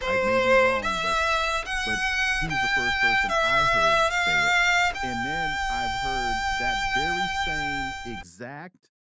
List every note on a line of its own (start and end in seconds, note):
0.01 0.82 C5
0.82 1.64 E5
1.65 2.47 F#5
2.49 3.28 G5
3.28 4.10 E5
4.10 4.92 F5
4.94 8.23 G5